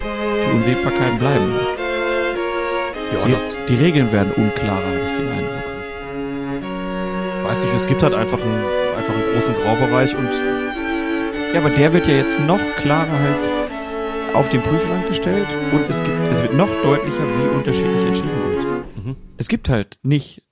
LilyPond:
<<
  \new Staff \with { instrumentName = "violin" } { \time 4/4 \tempo 4 = 102 dis''4 f''4 dis''4 f''4 | cis''4 dis''4 f''2~ | f''2.~ f''16 cis''8.~ | cis''2~ cis''16 d''4 e''8.~ |
e''16 fis''4 g''2 fis''8.~ | fis''16 g''4 fis''4 e''8 d''8 e''8.~ | e''2 fis''4 e''8 d''8 | cis''4 b'4 a'4 gis'4 | }
  \new Staff \with { instrumentName = "violin" } { \time 4/4 c''4. ais'8 a'8 ais'8 c''4 | ais'4 gis'2.~ | gis'2.~ gis'16 ais'8.~ | ais'2~ ais'16 b'4 a'8.~ |
a'4~ a'16 g'4 a'4.~ a'16~ | a'2~ a'16 gis'4 a'8.~ | a'2. gis'4 | e'4 f'4 fis'4. f'8 | }
  \new Staff \with { instrumentName = "viola" } { \time 4/4 gis'4 f'4 fis'4 f'4~ | f'4 dis'4 cis'2~ | cis'1~ | cis'16 fis'2. e'8.~ |
e'16 d'4 b4 e'4 d'8.~ | d'16 e'4 d'8 cis'8 d'4 cis'8.~ | cis'2 d'8 cis'8 b4 | a4 b4 cis'4 d'8 cis'16 b16 | }
  \new Staff \with { instrumentName = "cello" } { \time 4/4 gis4 cis'4 c'8 ais8 a4 | ais4 c'4 cis'2~ | cis'2~ cis'16 cis4 fis8.~ | fis2~ fis16 b4 cis'8.~ |
cis'16 d'2 cis'4 d'8.~ | d'16 cis'4 d'4 b4 a8.~ | a2 d4 e4 | a4 gis4 fis4 b,8 cis8 | }
>>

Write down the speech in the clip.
Die Unwägbarkeiten bleiben ja. Ja, Die, das die Regeln werden unklarer, habe ich den Eindruck. weiß nicht, es gibt halt einfach einen, einfach einen großen Graubereich und Ja, aber der wird ja jetzt noch klarer halt auf den Prüfstand gestellt und es gibt, es wird noch deutlicher, wie unterschiedlich entschieden wird. Es gibt halt nicht